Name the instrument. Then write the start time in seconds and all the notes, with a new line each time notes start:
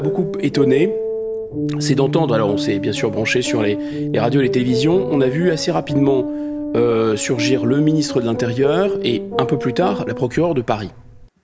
tuba
0.00 G3
0.53 A3
1.52 D3
2.46 D4
2.94 C#4
3.44 D4
3.91 D3
4.42 G3
4.68 A3
4.92 B3
5.39 C#4
5.88 D4
6.86 C#4
7.35 D4
8.07 C#4
8.33 B3
8.60 A3
8.82 G3
9.31 A#3
9.79 B3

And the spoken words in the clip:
beaucoup étonné, c'est d'entendre, alors on s'est bien sûr branché sur les, radios et les télévisions, on a vu assez rapidement euh, surgir le ministre de l'Intérieur et un peu plus tard la procureure de Paris.